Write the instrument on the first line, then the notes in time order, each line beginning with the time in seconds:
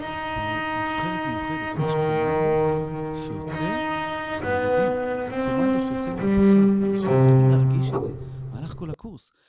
double bass
0.00 D#4
1.76 D#3
3.54 D#4
4.42 B3
5.30 C4
6.19 G3
7.06 C3